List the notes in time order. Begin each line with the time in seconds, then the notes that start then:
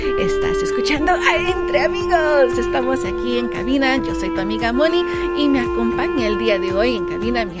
0.00 G4
0.98 F4
3.78 E4
4.71 F4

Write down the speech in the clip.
Estás escuchando a Entre Amigos. Estamos aquí en cabina. Yo soy tu amiga Moni y me acompaña el día de hoy en cabina mi